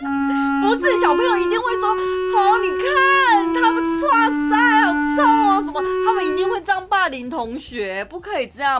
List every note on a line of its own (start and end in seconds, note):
0.00 0.78 C#4
0.78 1.61 F4
1.65 3.26 F#4
3.26 4.08 E4
4.10 5.73 D4
5.73 6.56 F#4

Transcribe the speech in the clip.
不是，小朋友一定会说，好、哦，你看他们剉赛好臭啊，什么？他们一定会这样霸凌同学，不可以这样。